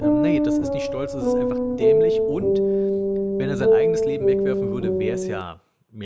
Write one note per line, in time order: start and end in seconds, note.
0.00 0.60 D4
0.61 1.21 C#4
1.21 1.79 B3
1.79 2.39 A3
2.40 3.60 G3
3.60 4.19 A3
4.19 4.79 G3
4.80 5.40 F#3